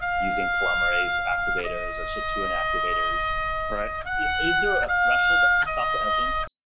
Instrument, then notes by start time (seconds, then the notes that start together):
oboe
0.00 F5
1.63 D#5
4.05 F#5
4.88 F5
5.65 D#5